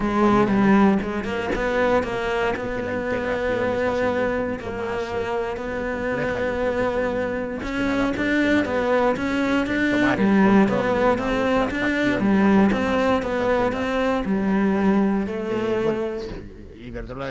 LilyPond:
\new Staff \with { instrumentName = "cello" } { \time 4/4 \tempo 4 = 118 gis4 g4 gis8 ais8 b4 | ais4 b2.~ | b4 ais2 b4~ | b2. cis'4 |
d'4 b4 cis'4 d'4 | g4 b4 c'4 d'4 | g4 c'4 b4 c'4 | g2 a2 | }